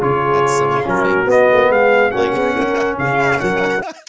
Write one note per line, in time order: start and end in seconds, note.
0.00 0.85 C#3
0.00 0.83 F4
0.00 0.85 G#4
0.00 0.86 C#5
0.83 1.26 F#3
0.83 1.26 C#4
0.83 1.70 F#4
0.83 1.30 A#4
1.26 1.47 B3
1.26 2.11 B3
1.26 1.71 D#5
1.52 1.69 A#3
1.69 2.12 G#3
1.69 2.12 G#4
1.69 2.11 F5
2.11 2.35 A#3
2.11 3.81 C#4
2.11 2.31 F#4
2.11 2.96 F#5
2.31 2.56 B3
2.31 2.53 G#4
2.54 2.98 C#4
2.54 2.97 A#4
2.98 3.40 C#3
2.98 3.40 G#4
2.98 3.39 F5
3.39 3.82 F#3
3.39 3.82 A#4
3.39 3.82 F#5